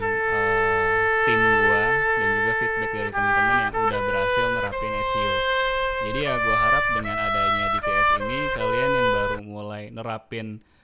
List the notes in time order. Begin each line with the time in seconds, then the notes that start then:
0.00 A4
3.12 G4
3.73 A4
3.92 B4
4.71 C5
6.24 D5
7.03 E5
7.81 D5
8.19 C5
8.59 B4